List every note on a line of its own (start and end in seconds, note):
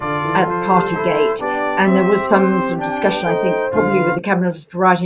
0.00 0.24 D3
0.00 0.92 F4
0.00 1.39 A4
0.00 0.44 D5
0.24 0.45 E3
0.45 0.69 F3
0.45 1.40 C5
0.69 0.92 G3
0.94 1.40 A3
0.94 1.39 E4
1.39 1.86 B3
1.39 1.85 D4
1.39 3.25 G4
1.39 1.84 D5
1.84 2.78 C4
1.84 3.02 C4
1.84 2.31 E5
2.32 2.78 C5
2.78 3.24 D4
2.78 3.73 G5
3.04 3.25 B3
3.25 3.71 A3
3.25 3.71 D#4
3.25 3.94 C5
3.71 4.18 D3
3.71 4.17 F4
3.71 4.19 F5
3.94 4.17 B4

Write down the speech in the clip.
at Partygate And there was some sort of discussion, I think, probably with the Cabinet Office Propriety